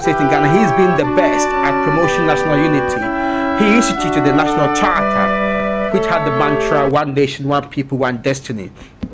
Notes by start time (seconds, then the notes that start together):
0.00 E4 G4 B4 G5
0.54 C#5
1.00 D4 F#4 D5 A5
1.50 C#4
1.99 B3 G4 G5
2.49 F#4
2.98 C#4 E4 E5
3.93 D4 F#4 F#5
4.43 A4 D5
4.94 G3 B4 E5
5.90 A3 A4 C#5
6.41 G4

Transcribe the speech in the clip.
state in Ghana, he's been the best at promoting national unity. He instituted the national charter, which had the mantra "One nation, one people, one destiny."